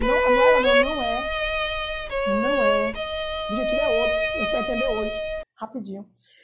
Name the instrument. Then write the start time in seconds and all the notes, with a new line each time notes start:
violin
0.01 B4
0.63 C#5
0.83 D#5
2.09 C#5
2.94 D#5